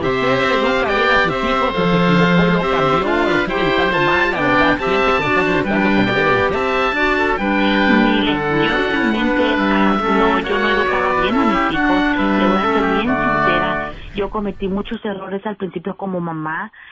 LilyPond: <<
  \new Staff \with { instrumentName = "oboe" } { \time 4/4 \tempo 4 = 138 e''4. f''8 g''4 e''4 | f''2 e''4 f''4 | g''4 a''4 g''4 a''4~ | a''4 g''2 a''4~ |
a''4 g''2 fis''4~ | fis''2 e''2 | fis''4 d''4 e''4 fis''4 | e''2 d''2 | }
  \new Staff \with { instrumentName = "oboe" } { \time 4/4 c''2 d''4 c''4~ | c''2.~ c''8 b'8 | c''2 d''4 e''4 | d''8 c''8 b'4 d''4 e''4 |
d''8 a'8 b'2 a'4~ | a'4 b'2 a'4 | cis''4. b'8 a'8 g'8 fis'4 | b'4 a'8 g'8 fis'2 | }
  \new Staff \with { instrumentName = "clarinet" } { \time 4/4 g'1 | a'2 g'4 f'4 | g'4 f'4 d'4 g'4 | fis'4 d'4 g'2 |
fis'4 d'2~ d'8 e'8 | fis'8 e'8 d'2 cis'4 | fis'2 e'4 d'4~ | d'4 cis'4 a2 | }
  \new Staff \with { instrumentName = "cello" } { \time 4/4 c4 c'4 b4 c'4 | f2 c'4 d'4 | e'4 f'4 b4 c'4 | d'4 g4 b4 c'4 |
d'4 g2 d4 | d'8 cis'8 b8 a8 g4 a4 | ais4 b4 cis'4 d'4 | g4 a4 d2 | }
>>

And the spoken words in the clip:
¿Usted educa bien a sus hijos o se equivocó y lo cambió o lo sigue educando mal, la verdad? ¿Siente que lo estás educando como debe de ser? Mire, yo realmente, no, yo no educaba bien a mis hijos, le voy a ser bien sincera, yo cometí muchos errores al principio como mamá,